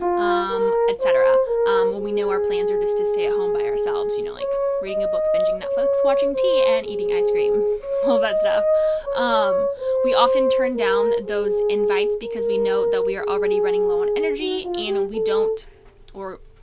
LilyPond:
\new Staff \with { instrumentName = "horn" } { \time 4/4 \tempo 4 = 123 f'4 ais'4 c''4 ais'4 | gis'1~ | gis'4 cis''4 dis''4. cis''8~ | cis''4 c''4 gis'2 |
cis''4 dis''4. cis''16 c''16 cis''4 | c''2 ais'4 gis'4~ | gis'4 ais'2 gis'4~ | gis'4. fis'8 f'8 g'8 a'4 | }